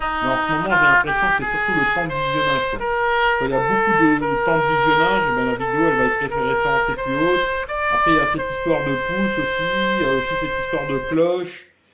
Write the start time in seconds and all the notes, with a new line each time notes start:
0.00 D#4
0.69 F4
1.06 G4
1.40 G#4
2.09 C5
2.79 A#4
3.51 A4
4.20 A#4
5.59 A4
6.30 A#4
6.96 C5
7.67 D5
8.37 C5